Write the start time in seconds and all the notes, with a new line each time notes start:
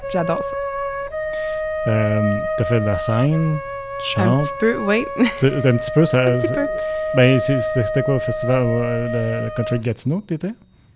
0.00 C#5
1.10 D#5
3.29 C#5
5.44 D#5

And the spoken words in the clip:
J'adore ça. Euh, T'as fait de la scène, tu Un chantes. petit peu, oui. Un petit peu. Ça, un petit peu. Ben, c'était quoi, le festival euh, de Country de Gatineau que t'étais?